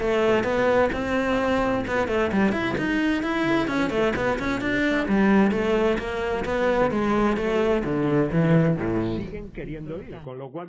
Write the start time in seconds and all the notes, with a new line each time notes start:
0.00 A3
0.43 B3
0.92 C4
1.87 B3
2.07 A3
2.32 G3
2.52 E4
2.77 D#4
3.22 E4
3.68 C#4
3.90 A3
4.15 B3
4.38 C#4
4.60 D4
5.08 G3
5.51 A3
5.98 A#3
6.44 B3
6.91 G#3
7.36 A3
7.84 D3
8.31 E3
8.76 A2